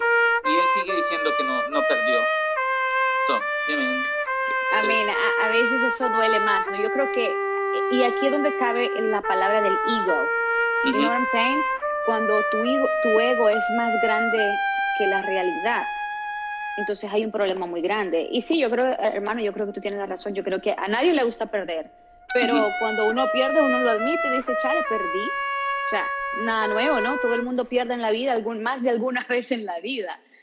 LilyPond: \new Staff \with { instrumentName = "trumpet" } { \time 4/4 \tempo 4 = 70 ais'8 c''8 d''4 dis''4 c''4 | d''4 c''4 ais'4 a'8. g'16~ | g'2~ g'8. a'4 ais'16~ | ais'8. c''4 d''4 dis''4 f''16~ |
f''8. g''4 gis''2 f''16~ | f''1~ | f''2 fis''4 dis''4 | e''8 dis''8 cis''2 b'4 | }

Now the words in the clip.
y él sigue diciendo que no, no perdió. So, I a, veces eso duele más, ¿no? Yo creo que, y aquí es donde cabe la palabra del ego. You know what I'm saying? Cuando tu ego, tu ego es más grande que la realidad, entonces hay un problema muy grande. Y sí, yo creo, hermano, yo creo que tú tienes la razón. Yo creo que a nadie le gusta perder, pero cuando uno pierde, uno lo admite y dice, chale, perdí. O sea, nada nuevo, ¿no? Todo el mundo pierde en la vida, algún, más de alguna vez en la vida.